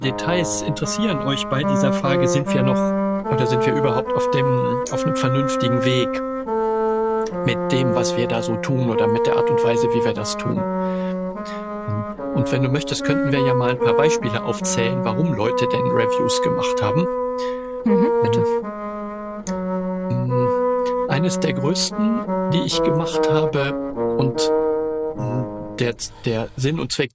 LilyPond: \new Staff \with { instrumentName = "bassoon" } { \time 4/4 \tempo 4 = 74 gis,4 gis4 g8 f8 g4 | a4 b4 c'2 | a4 f2 ais4~ | ais8 gis8 fis4 gis4 cis4 |
cis'8 b8 ais8 gis8 fis4 b4~ | b2 ais4 gis4 | fis4 b4 fis4 gis8 fis8 | e8 dis8 cis8 ais,8 dis4 gis,4 | }